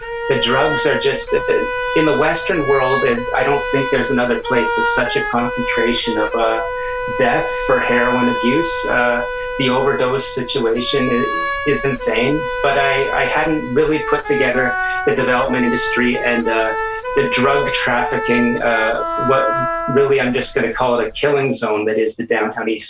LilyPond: \new Staff \with { instrumentName = "oboe" } { \time 4/4 \tempo 4 = 95 ais'2 b'2 | cis''4 b'2 ais'4 | gis'8 b'4 ais'8 b'2~ | b'1~ |
b'4 cis''2 b'4~ | b'2 a'8 gis'8 fis'4 | b'8 a'4 gis'8 a'4 b'4~ | b'8 a'4 gis'8 e'2 | }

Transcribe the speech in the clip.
the drugs are just in the Western world, and I don't think there's another place with such a concentration of uh, death for heroin abuse. Uh, the overdose situation is insane, but I, I hadn't really put together the development industry and uh, the drug trafficking, uh, what really I'm just going to call it a killing zone that is the downtown east